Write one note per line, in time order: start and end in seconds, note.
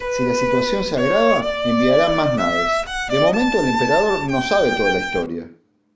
0.00 0.94 B4
0.97 1.42 C#5
1.42 2.37 D5
2.37 2.85 E5
2.86 3.09 F#5
3.09 3.33 D5
3.33 4.28 A5
4.28 5.23 G5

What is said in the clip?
Si la situación se agrava, enviará más naves. De momento el emperador no sabe toda la historia.